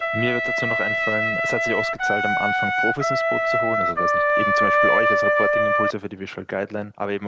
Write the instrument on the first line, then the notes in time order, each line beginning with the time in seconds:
trumpet
0.00 E5
1.98 F#5
2.99 E5
3.95 D5